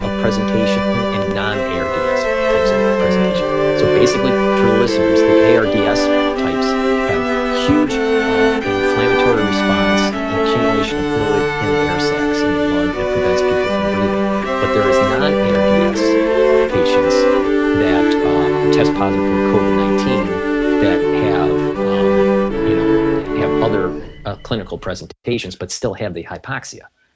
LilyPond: <<
  \new Staff \with { instrumentName = "violin" } { \time 4/4 \tempo 4 = 80 d''2 e''2 | d''2~ d''8 c''4 d''8~ | d''8 e''2 fis''4 g''8~ | g''8 fis''4 e''4 fis''4.~ |
fis''8 d''2~ d''8. e''8.~ | e''16 d''4 c''4 b'4 a'8.~ | a'4~ a'16 b'4. c''16 a'4~ | a'4 b'4 a'4 fis'4 | }
  \new Staff \with { instrumentName = "violin" } { \time 4/4 b'2 c''2~ | c''4. b'4 a'4 g'8~ | g'2~ g'8 a'4 g'8~ | g'8 d''4 a'2~ a'8~ |
a'4~ a'16 b'2 c''8.~ | c''16 b'4 a'4 d'4.~ d'16~ | d'1~ | d'2 e'4 d'4 | }
  \new Staff \with { instrumentName = "viola" } { \time 4/4 g'2. a'4~ | a'8 g'8 fis'8 g'4 e'4 d'8~ | d'8 c'4 b4 c'4 d'8~ | d'4. cis'4 d'4.~ |
d'4~ d'16 fis'4 g'4.~ g'16~ | g'4 f'16 e'8 fis'8 g'4. fis'16 | e'16 fis'4 g'2~ g'16 fis'16 e'16 | fis'4 g'4 e4 a4 | }
  \new Staff \with { instrumentName = "cello" } { \time 4/4 g2 c'8 b8 a8 g8 | fis8 d4 g4 a4 b8~ | b8 c'4 b4 a4 b8~ | b8 g4 a4 d4.~ |
d16 d'4 b4 g4 c'8.~ | c'16 g4 a4 b8 c'8 d'8.~ | d'16 d4 g4.~ g16 d'4 | d4 g4 cis4 d4 | }
>>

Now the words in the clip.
of presentation and non-ARDS types of presentation so basically for the listeners the ARDS types have huge uh, inflammatory response and accumulation of fluid in the air sacs in the lung and it prevents people from breathing but there is non-ARDS patients that uh, test positive for COVID-19 that have um, you know, have other uh, clinical presentations, but still have the hypoxia.